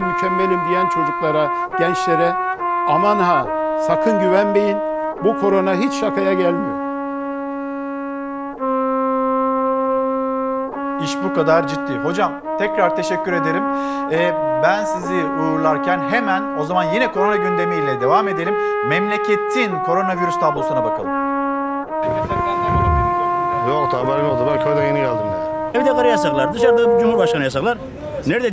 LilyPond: \new Staff \with { instrumentName = "trombone" } { \time 4/4 \tempo 4 = 70 f'2 fis'4 f'4 | dis'2 cis'2~ | cis'2 c'2~ | c'8 cis'2 dis'4 cis'8~ |
cis'8 dis'4 cis'2 dis'8 | gis'4 g'8 gis'4. fis'8 f'8 | dis'8 cis'4 dis'8 f'2 | dis'2 d'4 ais4 | }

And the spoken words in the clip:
mükemmelim diyen çocuklara, gençlere aman ha sakın güvenmeyin. Bu korona hiç şakaya gelmiyor. İş bu kadar ciddi. Hocam tekrar teşekkür ederim. Ee, ben sizi uğurlarken hemen o zaman yine korona gündemiyle devam edelim. Memleketin koronavirüs tablosuna bakalım. Yok haberim yoktu. Ben köyden yeni geldim ya. Evde karı yasaklar, dışarıda Cumhurbaşkanı yasaklar. Nerede